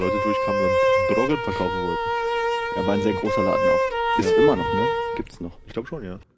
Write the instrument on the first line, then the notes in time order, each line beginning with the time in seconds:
violin
0.00 C5
1.29 A#4
3.25 C5
3.90 A#4
4.24 A4
4.56 A#4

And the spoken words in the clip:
Leute durchkamen und dann Drogen verkaufen wollten. Ja, war ein sehr großer Laden auch. Ist Ja. immer noch, ne? Gibt's noch. Ich glaube schon, ja.